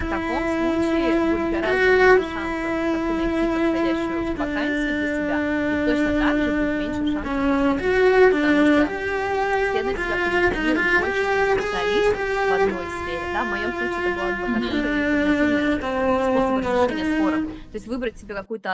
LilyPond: \new Staff \with { instrumentName = "cello" } { \time 4/4 \tempo 4 = 110 e'2. fis'4 | e'1 | d'1~ | d'4~ d'16 cis'4 fis'4 d'8.~ |
d'16 g'2 f'4 dis'8 f'16~ | f'16 g'4 gis'4 g'4 f'8.~ | f'2. d'4~ | d'4 c'4. b8 dis'4 | }